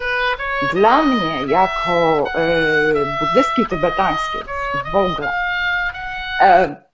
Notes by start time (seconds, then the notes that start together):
0.00 B4
0.38 C#5
0.74 D#5
1.47 E5
2.24 F#5
2.94 E5
3.69 D#5
4.46 C#5
4.84 D#5
5.21 F5
5.93 F#5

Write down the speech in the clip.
dla mnie jako e, buddystki tybetańskiej w ogóle e,